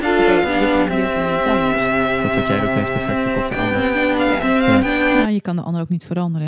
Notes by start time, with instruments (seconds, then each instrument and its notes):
0.00 cello D4, viola F4, violin A4 F5
0.43 cello B3, viola D4, violin G4
0.88 cello C4, viola C4, violin E5
1.77 cello C3
3.07 cello C4
3.50 cello B3, viola D4, violin G5
3.73 viola C4
3.93 viola D4
4.18 violin F5
4.40 cello C4, viola C4, violin E5
4.60 violin F5
4.81 cello B3, viola D4, violin G5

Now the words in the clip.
Oké, dit is een deel van iemand anders. Dat wat jij doet heeft effect ook op de ander. Ja, Ja, Nou, je kan de ander ook niet veranderen.